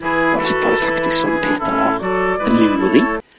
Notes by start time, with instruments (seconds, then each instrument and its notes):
0.00 bassoon E3, clarinet E4, oboe G#4, flute B4
0.37 clarinet F#4, oboe A4
0.60 bassoon D#3
0.79 bassoon E3, clarinet E4
1.23 oboe G#4
1.39 clarinet D4
1.58 bassoon A2, clarinet C#4, oboe E4, flute A4
1.99 bassoon F#3, clarinet F#4, oboe A4, flute D5
2.39 bassoon G#3, clarinet E4, oboe B4
2.78 bassoon A3, oboe A4, flute C#5